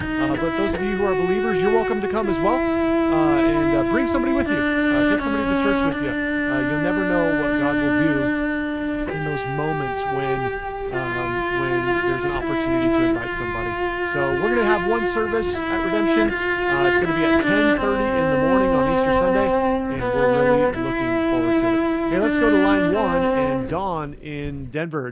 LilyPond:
\new Staff \with { instrumentName = "cello" } { \time 4/4 \tempo 4 = 81 dis'8 e'8 fis'2 e'4~ | e'2 d'4 cis'4 | d'1~ | d'16 g'2~ g'8 f'4~ f'16~ |
f'8. e'4 f'2~ f'16~ | f'4 e'4 f'4 e'8 d'8 | c'2. b4 | e'2 d'4 c'4 | }